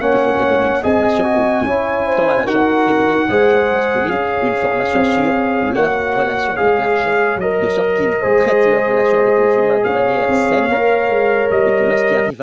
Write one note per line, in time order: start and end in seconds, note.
0.00 0.82 A#3
0.00 0.82 C#4
0.00 0.82 C#5
0.00 0.83 F#5
0.82 1.63 C4
0.82 1.23 G#4
0.82 1.64 D#5
0.82 2.47 G#5
1.23 1.64 F#4
1.63 2.45 C#4
1.63 2.45 E4
1.63 2.05 C#5
2.05 2.44 C5
2.44 3.28 D#4
2.44 3.28 F#4
2.44 3.27 A#4
2.44 4.09 F#5
3.28 4.09 G#3
3.28 5.75 G#4
3.28 4.11 C5
4.09 4.91 C#4
4.09 8.19 C#5
4.09 5.73 F5
4.92 5.74 C4
5.75 6.57 A#3
5.75 6.56 F#4
5.75 6.56 F#5
6.56 7.36 G#3
6.56 7.38 G#4
6.56 7.38 F5
7.36 8.18 F#3
7.36 8.22 A#4
7.36 9.84 D#5
8.19 9.85 G#3
8.19 10.69 G#4
8.19 9.84 C5
9.84 10.26 C#4
9.84 12.30 C#5
9.84 11.48 F5
10.28 10.68 C4
10.68 11.08 A#3
10.68 12.30 A#4
11.08 11.49 G#3
11.50 12.30 G3
11.50 12.30 D#5